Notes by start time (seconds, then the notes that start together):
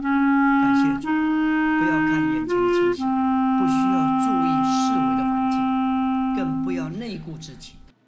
0.00 C#4
1.03 D#4
2.45 F4
2.96 C4